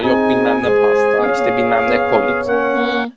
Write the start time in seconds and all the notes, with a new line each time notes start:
0.00 C4 D#4 G#4 G#5
0.61 G#3 G#4 C5
1.21 C#4 C#5 F5
1.86 B3
2.45 A#3 C#4 F#5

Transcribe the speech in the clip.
Yok bilmem ne pasta, Hı hı. işte bilmem ne kolik. Hmm.